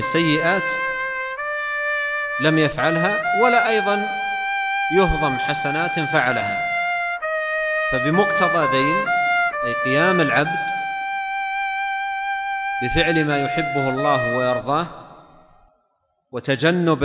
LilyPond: \new Staff \with { instrumentName = "trumpet" } { \time 4/4 \tempo 4 = 131 c''2. d''4~ | d''2 dis''4 f''4 | g''1~ | g''4.~ g''16 f''2 dis''16~ |
dis''4.~ dis''16 d''4 c''4 f''16~ | f''8. d''2 g''4~ g''16~ | g''1~ | g''4 f''4. dis''4. | }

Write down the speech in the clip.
سيئات لم يفعلها ولا أيضا يهضم حسنات فعلها. فبمقتضى دين أي قيام العبد بفعل ما يحبه الله ويرضاه وتجنب